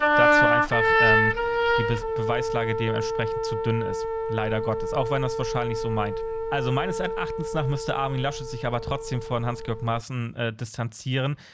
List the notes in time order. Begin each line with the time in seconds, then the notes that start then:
0.00 D4
0.70 A4
1.35 A#4
2.00 A4